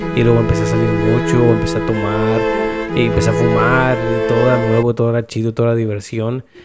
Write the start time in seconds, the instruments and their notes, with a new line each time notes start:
0.00 cello E3, viola E4, violin G#4 B4
1.91 cello A3, violin A4 C5
2.89 cello E3, violin G#4 B4
3.87 cello A3, violin A4 C5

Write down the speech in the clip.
Y luego empecé a salir mucho, empecé a tomar. Yeah. Y empecé a fumar y todo era nuevo, todo era chido, todo era diversión.